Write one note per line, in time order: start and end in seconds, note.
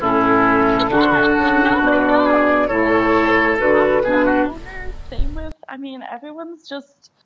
0.00 0.89 A2
0.00 0.91 C#4
0.00 0.90 E4
0.00 1.80 A4
0.89 1.34 D3
0.89 2.70 D4
0.89 2.23 F#4
1.37 1.79 C#3
1.79 2.69 B2
1.79 2.67 D5
2.23 2.68 G#4
2.67 3.59 A2
2.67 3.57 E4
2.67 4.02 A4
2.67 3.56 C#5
3.57 4.02 D3
3.57 4.02 F#4
3.57 4.48 B4
4.02 4.47 B2
4.02 4.51 D4
4.02 4.25 G#4
4.25 4.47 F#4